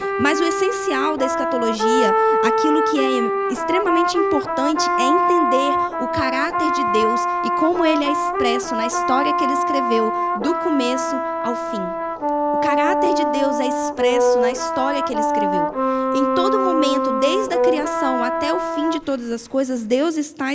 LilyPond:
\new Staff \with { instrumentName = "trombone" } { \time 4/4 \tempo 4 = 101 g'2 e'4 a'4~ | a'4 g'4 e'8 f'8 g'8 e'8 | f'2 e'4 f'4~ | f'4 e'8 f'8 g'8 e'8 f'4~ |
f'4. e'2~ e'8~ | e'8 d'2. b8~ | b8 e'4 d'4 c'4.~ | c'4. b8 e'2 | }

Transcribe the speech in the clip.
Mas o essencial da escatologia, aquilo que é extremamente importante, é entender o caráter de Deus e como ele é expresso na história que ele escreveu, do começo ao fim. O caráter de Deus é expresso na história que ele escreveu. Em todo momento, desde a criação até o fim de todas as coisas, Deus está